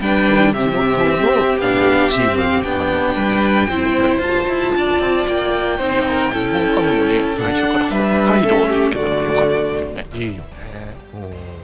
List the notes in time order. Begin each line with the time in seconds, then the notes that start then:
0.00 G3 D4 B4 G5
0.52 C3 C4 G4 E5
1.08 C4
1.57 B3 D4 F5
2.10 C4 E5
2.37 F5
2.62 B3 D4 G5
3.14 G3 B4
3.69 C4 E4 C5
4.17 F4 A5
4.48 E4
4.75 D4 D5
4.99 C4
5.27 A#3 G5
5.77 C4 D#4 C5
6.07 A#4
6.33 C#4 E4 A4
7.35 D4 F#5
7.90 G3 B4 E5
8.42 A3 C#4 A4
8.68 G4
8.94 D3 A3 F#4 D5